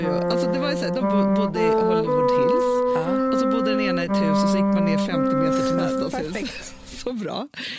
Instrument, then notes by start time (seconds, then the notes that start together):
bassoon
0.00 F3
0.99 G3
1.53 A3
2.03 B3
3.03 C4
4.07 G3
5.09 C4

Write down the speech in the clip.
jo. Alltså, det var ju så här, de bo- bodde i Hollywood Hills Ja. och så bodde den ena i ett hus och så gick man ner 50 meter till nästa hus. Så bra.